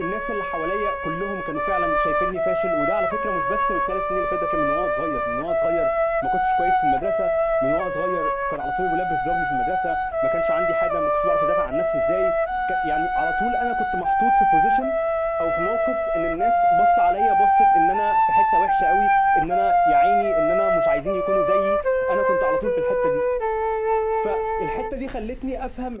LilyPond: \new Staff \with { instrumentName = "flute" } { \time 4/4 \tempo 4 = 77 cis''2 d''4 e''4 | cis''4 d''2 e''4 | fis''4 e''4 cis''4 fis''4~ | fis''4 e''4 d''4 e''4 |
fis''2 g''4 e''4~ | e''4 f''4 g''4 a''4 | g''4 f''4 e''4 d''4 | c''4 b'4 a'2 | }